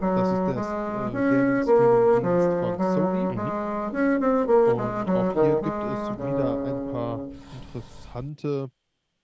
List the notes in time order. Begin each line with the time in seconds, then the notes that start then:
0.00 F#3
0.55 G#3
1.12 C#4
1.65 A#3
2.22 F3
2.77 F#3
3.35 G#3
3.92 C#4
4.20 C4
4.46 A#3
4.77 G#3
5.05 F#3
5.34 D#3
5.61 G#3
6.16 C#3